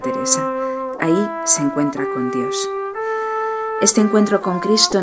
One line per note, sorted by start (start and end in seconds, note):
0.00 0.98 C4
1.00 1.96 E4
1.96 2.94 G4
2.94 3.92 A4
3.93 4.42 G4
4.42 4.91 F4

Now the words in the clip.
Teresa. Ahí se encuentra con Dios. Este encuentro con Cristo